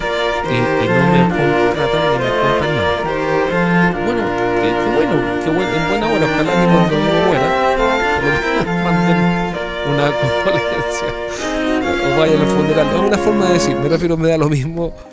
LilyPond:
<<
  \new Staff \with { instrumentName = "violin" } { \time 4/4 \tempo 4 = 137 d''4 c''2 ais'4 | d''4 dis''4 d''4 c''4~ | c''4 ais'2.~ | ais'8. f''4 g''4 f''8 dis''8 d''16~ |
d''8. e''4 f''4 g''4 f''16~ | f''4.~ f''16 d''2~ d''16~ | d''2 dis''4 f''4 | dis''2 cis''2 | }
  \new Staff \with { instrumentName = "flute" } { \time 4/4 ais'2 a'4 f'4 | ais'4 c''4 ais'2 | a'4 f'2.~ | f'8. ais'2 a'4 ais'16~ |
ais'16 a'8 g'4 a'4 ais'4 a'16~ | a'4.~ a'16 ais'2~ ais'16~ | ais'2 gis'8 fis'8 f'4 | ais'4 gis'8 fis'8 f'2 | }
  \new Staff \with { instrumentName = "cello" } { \time 4/4 f'4 g'4 f'8 dis'8 d'4 | f'2. g'4 | f'4 d'2.~ | d'4.~ d'16 dis'8 d'8 c'4 g'16~ |
g'8. c'4. f'4 e'8 f'16~ | f'1~ | f'2 dis'4 cis'4~ | cis'4 c'4 gis2 | }
  \new Staff \with { instrumentName = "cello" } { \time 4/4 ais4 dis4 f4 ais,4 | ais4 a4 ais4 dis4 | f4 ais,2.~ | ais,8. ais4 dis4 f4 g16~ |
g16 a8 ais8 c'8 a8 d'8 ais8 c'8 f16~ | f4.~ f16 ais2~ ais16~ | ais2 c'4 cis'4 | fis4 gis4 cis2 | }
>>